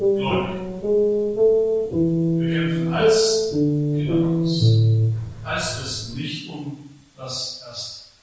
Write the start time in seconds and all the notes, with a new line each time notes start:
0.00 G3
0.29 F#3
0.82 G#3
1.36 A3
1.92 E3
2.98 A3
3.51 D3
4.08 E3
4.59 A2